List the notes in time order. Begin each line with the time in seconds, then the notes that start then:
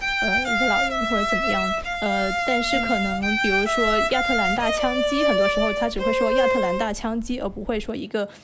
0.00 G5
0.45 F5
0.90 E5
1.84 F5
3.21 G5
3.65 E5
4.12 F5
4.60 D#5
4.79 D5
5.98 C5